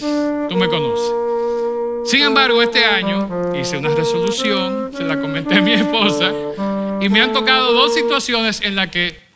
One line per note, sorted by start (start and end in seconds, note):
0.00 0.52 D4
0.52 2.15 A#3
2.18 2.45 A3
2.46 2.71 A#3
2.71 2.99 A3
3.00 3.28 G3
3.28 3.81 F3
3.81 4.36 A#3
4.36 4.91 C4
4.92 5.44 C#4
5.44 5.98 D4
5.99 6.53 D3
6.57 7.09 G3
7.09 7.63 A3
7.64 8.18 A#3